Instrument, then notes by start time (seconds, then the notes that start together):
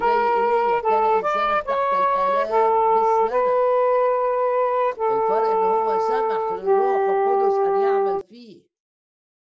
saxophone
0.00 A#4
0.82 A4
1.21 D5
1.64 C#5
2.49 A4
3.30 B4
4.96 A4
6.59 G4